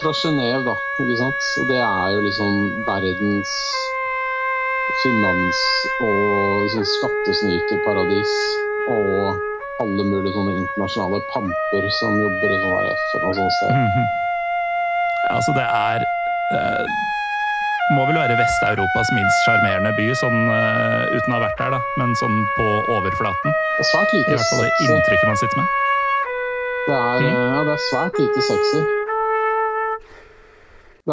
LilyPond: \new Staff \with { instrumentName = "trumpet" } { \time 4/4 \tempo 4 = 64 cis''1 | c''2.~ c''16 gis'8.~ | gis'2~ gis'16 cis''4.~ cis''16~ | cis''16 dis''2 f''4.~ f''16~ |
f''2 gis''4 f''4 | fis''8 f''8 dis''2 cis''4~ | cis''4 dis''4 e''8 dis''8 cis''4 | b'2 gis'4 a'4 | }